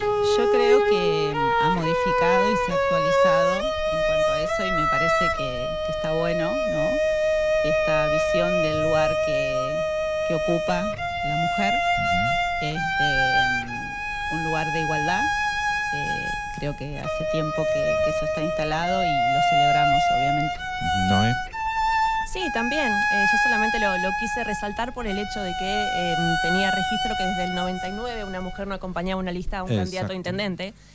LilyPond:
\new Staff \with { instrumentName = "violin" } { \time 4/4 \tempo 4 = 67 gis'4. ais'8 b'4 cis''4 | dis''4 e''4 dis''2~ | dis''1~ | dis''16 f''2 g''4 gis''8.~ |
gis''2. dis''4~ | dis''4 f''2 fis''4 | a''4 gis''2. | fis''1 | }